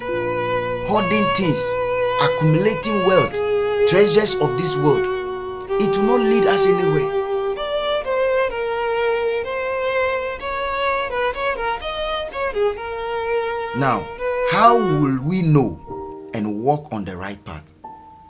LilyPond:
\new Staff \with { instrumentName = "violin" } { \time 4/4 \tempo 4 = 127 b'2 cis''4 b'4~ | b'2 cis''4 gis'4~ | gis'4 fis'2. | g'1 |
d''4 c''4 ais'2 | c''2 cis''4. b'8 | cis''8 ais'8 dis''4 cis''8 gis'8 ais'4~ | ais'2 b'4 fis'4 | }